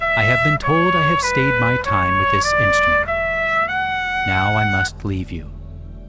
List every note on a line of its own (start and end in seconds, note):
0.00 0.60 E5
0.62 1.22 C#5
1.22 1.83 B4
1.84 2.43 C#5
2.43 3.04 D5
3.06 3.67 E5
3.67 4.88 F#5